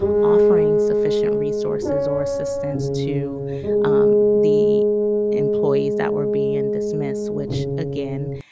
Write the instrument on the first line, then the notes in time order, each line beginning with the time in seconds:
tuba
0.00 G#3
1.84 C#4
2.74 C#3
3.62 G#3
7.50 C#3